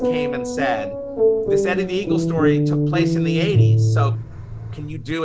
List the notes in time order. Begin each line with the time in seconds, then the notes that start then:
0.00 B3
0.58 C#4
1.16 A3
1.46 G3
1.74 F#3
2.06 E3
2.36 D3
2.91 E3
3.53 A2